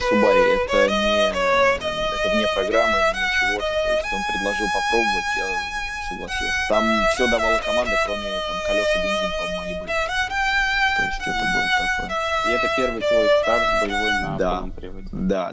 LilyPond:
\new Staff \with { instrumentName = "violin" } { \time 4/4 \tempo 4 = 134 b'4. cis''8 dis''4 cis''4 | dis''2 e''4 fis''4 | dis''4 gis''2.~ | gis''2 fis''4 e''4 |
fis''8 e''8 dis''8 e''8 dis''2~ | dis''2 e''8 fis''8 g''4~ | g''4 fis''2 e''4~ | e''4 d''4 e''4 fis''4 | }